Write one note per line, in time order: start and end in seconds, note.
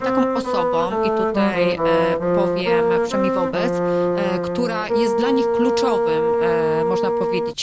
0.00 0.43 C4
0.43 0.87 B3
0.90 1.33 A3
1.33 1.52 G3
1.52 1.74 F3
1.76 2.19 E3
2.19 2.63 F3
2.64 3.08 A#3
3.09 3.52 C4
3.52 4.84 F3
4.88 7.53 A#3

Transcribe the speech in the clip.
taką osobą, i tutaj e, powiem wszemi wobec, która jest dla nich kluczowym, można powiedzieć,